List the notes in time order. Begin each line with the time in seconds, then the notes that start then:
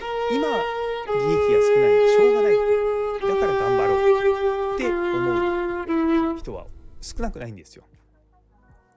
0.00 A#4
1.06 G#4
3.20 G4
4.81 F4
5.86 E4